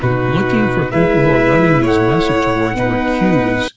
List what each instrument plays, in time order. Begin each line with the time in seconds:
0.00 tuba B2, viola D#4, violin F#4, trumpet B4
0.91 tuba G#3, viola E4, violin B4, trumpet E5
1.82 tuba A3, violin C#5, trumpet F#5
2.74 tuba B3, viola D#4, violin B4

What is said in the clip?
looking for people who are running these message boards where Q is